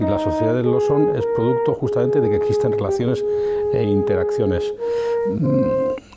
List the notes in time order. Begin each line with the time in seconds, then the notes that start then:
0.00 D#4
0.61 G#4
1.17 A#4
1.81 G#4
2.85 G4
3.01 G#4
4.78 A#4
5.42 C5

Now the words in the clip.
y las sociedades lo son, es producto justamente de que existen relaciones e interacciones. Mm,